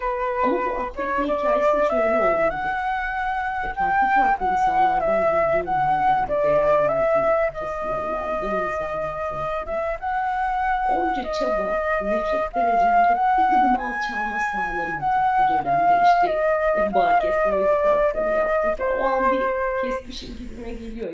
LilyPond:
\new Staff \with { instrumentName = "flute" } { \time 4/4 \tempo 4 = 96 b'4. cis''8 d''4 e''4 | fis''2 g''4 fis''4 | e''4 fis''4 d''4 e''4 | dis''2.~ dis''8 e''8 |
fis''2 dis''2 | f''4 fis''4 gis''2 | fis''4 f''4 dis''4 f''8 dis''8 | d''4 dis''4 c''2 | }